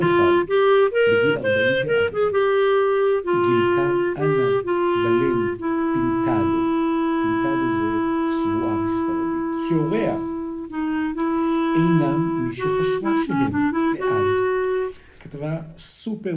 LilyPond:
\new Staff \with { instrumentName = "clarinet" } { \time 4/4 \tempo 4 = 129 f'4 g'4 ais'4 c''4 | ais'8 gis'8 g'2 f'4~ | f'4 g'4 f'2 | e'1~ |
e'1~ | e'2. dis'4 | e'2. fis'4 | e'8 cis'8 d'8 e'8 fis'2 | }